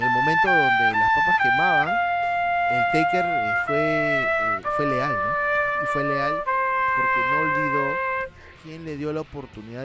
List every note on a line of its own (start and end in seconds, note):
0.00 0.46 A5
0.46 0.92 G5
0.93 1.39 A5
1.39 1.85 G5
1.85 3.66 F5
3.66 4.59 E5
4.64 6.46 D5
6.46 8.30 C5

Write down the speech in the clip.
el momento donde las papas quemaban, el Taker eh, fue eh, fue leal, ¿no? Y fue leal porque no olvidó quién le dio la oportunidad